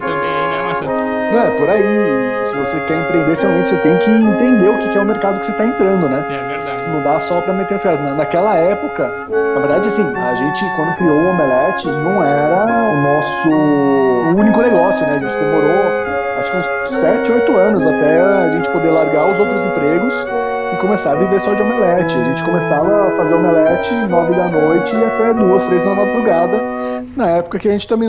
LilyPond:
<<
  \new Staff \with { instrumentName = "trumpet" } { \time 4/4 \tempo 4 = 71 cis''4 dis''2 f''4 | g''4 gis''4 f''2~ | f''2. fis''4 | a''4 gis''4 fis''4 gis''4 |
ais''4 gis''4 fis''4 f''4 | fis''4 gis''8 fis''8 f''2 | fis''4 dis''4 gis''4 b'4 | g''8 fis''16 g''16 fis''8 e''8 dis''2 | }
  \new Staff \with { instrumentName = "horn" } { \time 4/4 gis'4. ais'8 c''4 cis''4~ | cis''4 dis''4 cis''2~ | cis''1~ | cis''1~ |
cis''4 dis''4 c''4 cis''4~ | cis''4 dis''4 cis''2~ | cis''4 b'4. a'8 gis'4 | ais'8 b'8 cis''4 b'2 | }
  \new Staff \with { instrumentName = "trombone" } { \time 4/4 f'4 dis'4 gis'2 | ais'4 gis'2.~ | gis'2. cis'4 | fis'4 f'4 fis'4 f'4 |
fis'4 dis'4 gis'2 | ais'4 gis'2. | fis'2 e'2~ | e'8 dis'8 cis'8 fis'2~ fis'8 | }
  \new Staff \with { instrumentName = "tuba" } { \time 4/4 cis'4 c'4 gis4 cis'4 | c'8 ais8 c'4 cis'2~ | cis'2. a8 gis8 | fis4 cis'4 ais4 cis'4 |
fis4 c'4 gis4 cis'4 | c'8 ais8 c'4 cis'4 b4 | ais4 b4 e4 e'8 dis'8 | cis'8 b8 ais4 b2 | }
>>